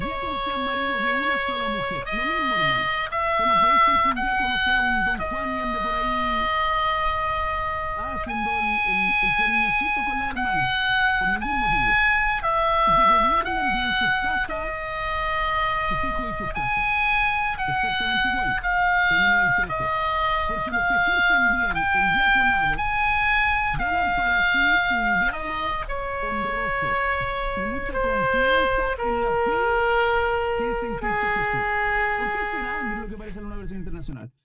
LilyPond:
\new Staff \with { instrumentName = "oboe" } { \time 4/4 \tempo 4 = 58 cis''2 dis''4 e''4 | fis''4 dis''2. | gis''2 fis''4 gis''4 | e''4 fis''4 dis''2 |
gis''4 fis''4 f''4 dis''4 | f''4 g''4 gis''4 f''4~ | f''8 dis''8 cis''2 c''4 | ais'2 gis'2 | }